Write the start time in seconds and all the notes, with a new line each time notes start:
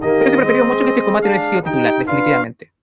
0.00 D#3 A#3 G4 D#5
0.40 G#3 C4 G#4
1.21 D4 F5
1.64 D#4 G4 G5
2.06 D4 F4 B4 F5